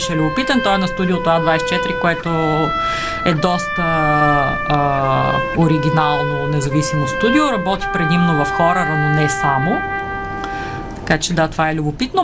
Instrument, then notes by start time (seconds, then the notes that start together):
oboe
0.00 C5
1.12 B4
2.24 E5
3.36 D5
5.02 C5
5.60 B4
6.69 C5
7.79 G4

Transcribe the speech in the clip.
ще е любопитен. Той е на студиото А24, което е доста а, оригинално, независимо студио. Работи предимно в хорора, но не само. Така че да, това е любопитно,